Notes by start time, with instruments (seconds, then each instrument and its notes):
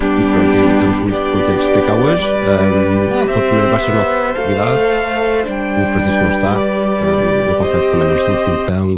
0.00 cello G3, viola B3, violin D4 G4
1.08 cello B3, viola D4, violin G4 D5
2.17 cello G3, viola G4, violin B4
3.27 cello C4, violin C5 E5
3.79 cello B3
4.34 cello A3, viola A4, violin F5
5.44 cello G3, viola D4, violin G5
6.00 violin B4
6.52 viola G4, violin D5
7.61 cello C4, violin C5 D#5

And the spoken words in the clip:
e pronto, e, e estamos muito contentes de ter cá hoje. Um, É. Pela primeira vez, ser o nosso convidado. O Francisco não está. Eu confesso que também não estou assim tão